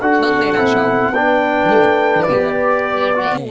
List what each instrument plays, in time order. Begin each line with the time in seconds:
0.00 tuba D4, trombone F#4, horn A4, trumpet F#5
0.57 tuba C4, trombone E4
1.12 tuba B3, trombone D4, horn B4, trumpet G5
1.69 tuba A3
2.23 tuba B3, trombone G4, trumpet D5
3.15 trombone F#4